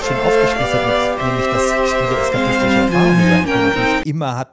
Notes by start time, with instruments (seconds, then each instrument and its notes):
0.00 cello A3, viola A4, violin C5 F5
0.56 cello B3, viola G4, violin D5
1.16 cello C4, violin C5 E5
2.03 cello A#3
2.32 cello G#3, viola C4, violin F5
2.59 cello G3
2.88 cello F3, viola F4, violin G#5
3.17 viola D#4
3.44 cello A#3, viola C#4, violin A#4 G5
3.73 cello C4, viola D#4